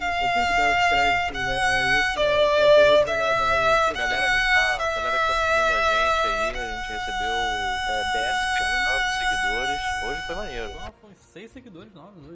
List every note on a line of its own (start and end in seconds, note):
0.00 1.30 F5
1.34 2.16 F#5
2.16 3.03 D5
3.06 3.93 E5
3.94 4.79 F#5
4.79 6.53 E5
6.54 10.89 F#5